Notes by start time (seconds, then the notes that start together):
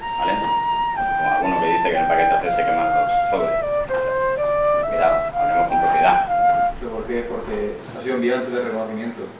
0.00 A#5
0.96 G5
1.42 A5
1.93 G5
2.44 F5
3.38 E5
3.62 D5
3.88 C5
4.37 D5
4.82 E5
5.32 F5
5.69 G5
6.26 F5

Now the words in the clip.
¿Vale? Como alguno que dice que en el paquete AC se queman los sobres. Cuidado, hablemos con propiedad. ¿Por qué? Porque ha sido enviado antes de reconocimiento